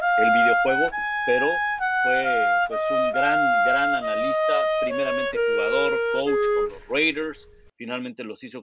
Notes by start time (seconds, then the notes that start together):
0.00 F5
0.67 F#5
0.90 G#5
1.79 F#5
2.23 F5
2.69 D#5
3.13 F5
4.00 D#5
4.89 C#5
5.34 A#4
6.24 G#4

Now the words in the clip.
el videojuego, pero fue pues un gran, gran analista, primeramente jugador, coach con los Raiders, finalmente los hizo